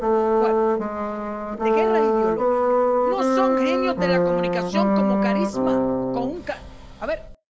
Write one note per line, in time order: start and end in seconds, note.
0.00 0.78 A3
0.78 1.57 G#3
1.58 2.36 A3
2.36 3.15 B3
3.16 3.95 C4
3.96 4.72 F3
4.72 5.50 G3
5.52 6.31 C3